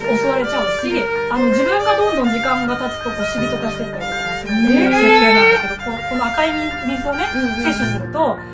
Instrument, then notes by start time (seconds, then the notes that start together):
violin
0.00 A#4
0.43 D5
0.90 A#4
1.34 C5
1.79 D5
2.00 D#5
2.24 F5
2.67 D#5
3.99 F5
4.46 G5
4.91 G#5
5.34 G5
5.79 F5
7.12 G5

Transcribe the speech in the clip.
襲われちゃうしあの自分がどんどん時間が経つとこう死人化してったりとかもするっていう設定なんだけど、こうこの赤い水をねうんうんうん。摂取すると